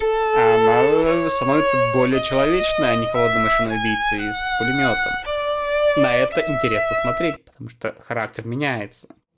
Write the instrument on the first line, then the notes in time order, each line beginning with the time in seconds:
violin
0.00 A4
1.06 C#5
2.12 D#5
3.14 E5
3.69 G#5
4.18 F#5
5.25 D5
6.32 E5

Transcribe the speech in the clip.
Она становится более человечной, а не холодной машиной убийцы с пулеметом. На это интересно смотреть, потому что характер меняется.